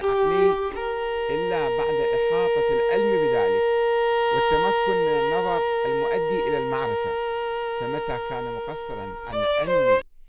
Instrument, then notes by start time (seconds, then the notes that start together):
violin
0.00 G4
0.75 A#4
9.31 D5
9.67 C5